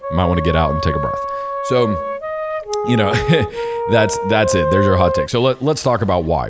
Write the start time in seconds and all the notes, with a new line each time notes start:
0.00 C#5
2.20 D#5
2.62 G#4
3.51 A#4
4.40 C5